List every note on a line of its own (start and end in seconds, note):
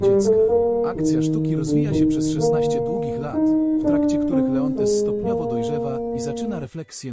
0.00 0.24 G3
0.24 0.48 A3
0.48 0.95 A#3
0.95 1.66 D#3
1.66 1.89 D3
1.90 2.38 D#3
2.38 3.33 A#3
3.33 3.81 D#4
3.84 4.30 D4
4.30 4.76 C4
4.76 5.23 G#3
5.23 6.66 A#3